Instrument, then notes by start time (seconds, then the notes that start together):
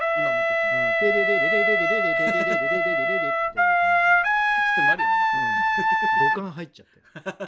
trumpet
0.00 E5
3.56 F5
4.24 G#5
4.97 A5